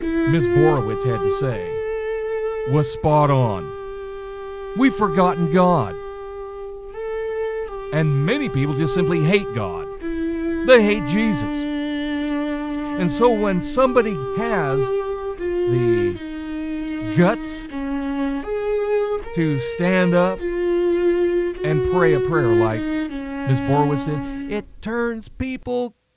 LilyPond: \new Staff \with { instrumentName = "viola" } { \time 4/4 \tempo 4 = 78 e'8 f'8 g'4 a'2 | g'1~ | g'4 a'4 g'2~ | g'4 e'4 d'2~ |
d'2 g'2 | f'4 dis'2 cis'4 | gis'4 ais'4. f'4. | fis'4 f'8 dis'8 cis'2 | }